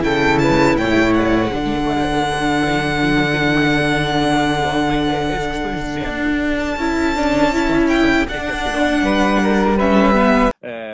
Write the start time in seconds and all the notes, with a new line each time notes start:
0.00 C#3 E4 A4 G5
0.38 B4 A5
0.76 A2 C#5 G5
1.13 F#5
1.50 D3 D4 A4
6.03 D4
6.58 A5
6.76 C#4 E4
7.15 D4
7.53 E4
7.88 G5
8.28 D4 F#5
9.02 G3 B4
9.42 A#4
9.76 C#4 B4 E5
10.14 B3